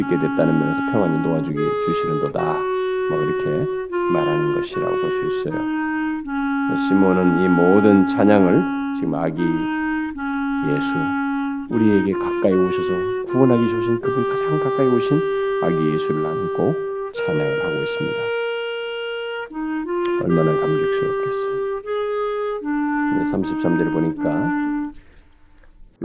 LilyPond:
\new Staff \with { instrumentName = "clarinet" } { \time 4/4 \tempo 4 = 77 cis'2 gis'4 fis'4~ | fis'4 f'4 fis'4 dis'4 | cis'1 | dis'4 cis'2 dis'8 f'8 |
fis'4 f'4 g'2~ | g'2 ais'2~ | ais'4 dis'8 f'8 g'2 | gis'4 d'4 dis'4 d'4 | }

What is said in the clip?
있게 됐다는 면에서 평안히 놓아주기 주시는도다. 뭐 이렇게 말하는 것이라고 볼수 있어요. 시몬은 이 모든 찬양을 지금 아기 예수 우리에게 가까이 오셔서 구원하기 좋으신 그분 가장 가까이 오신 아기 예수를 안고 찬양을 하고 있습니다. 얼마나 감격스럽겠어요. 33절을 보니까 이